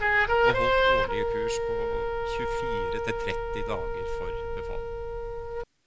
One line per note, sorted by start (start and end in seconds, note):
0.00 0.27 G#4
0.28 0.53 A#4
0.53 1.07 C5
1.08 5.64 A#4